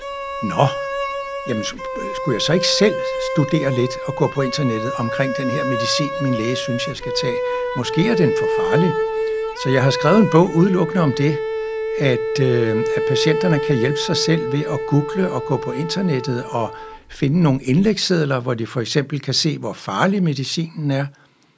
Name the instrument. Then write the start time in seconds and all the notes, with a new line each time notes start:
violin
0.00 C#5
1.77 C5
4.34 C#5
7.00 B4
7.82 A4
9.55 B4
10.45 A4